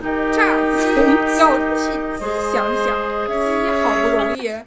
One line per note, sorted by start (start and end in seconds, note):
0.00 2.20 D#3
0.00 2.18 D#4
0.00 2.20 G4
0.00 3.27 D#5
2.20 3.27 G#3
2.20 4.35 G#4
2.20 3.29 C5
3.27 4.35 C#4
3.27 4.35 C#5
3.27 4.35 E5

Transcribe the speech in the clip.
炸鸡 要替鸡想想，鸡好不容易